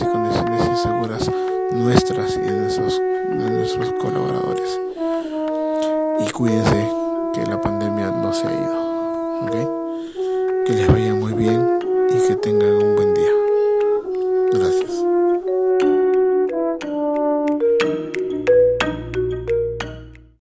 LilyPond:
\new Staff \with { instrumentName = "horn" } { \time 4/4 \tempo 4 = 109 f'2 fis'2~ | fis'1~ | fis'4 e'8 dis'2 e'8~ | e'1~ |
e'2~ e'8 fis'4.~ | fis'8 f'4 fis'4 gis'4.~ | gis'4. fis'4. f'4 | fis'2 e'8 d'4. | }